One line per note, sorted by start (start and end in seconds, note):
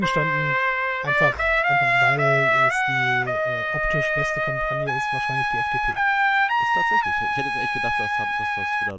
0.01 1.06 C5
1.06 1.33 D5
1.38 1.63 E5
1.63 2.17 F5
2.17 2.70 E5
2.70 3.24 F#5
3.26 4.86 D#5
4.86 5.94 G#5
5.95 6.49 G5
6.49 7.02 A#5
7.02 8.90 G#5